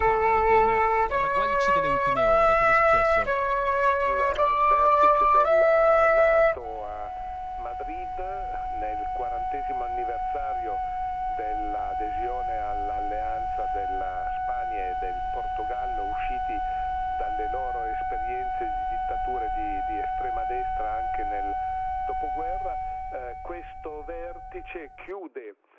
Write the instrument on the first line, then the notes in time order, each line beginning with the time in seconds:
flute
0.00 A4
1.10 C#5
2.15 E5
3.25 C#5
4.37 D5
5.44 E5
6.54 F#5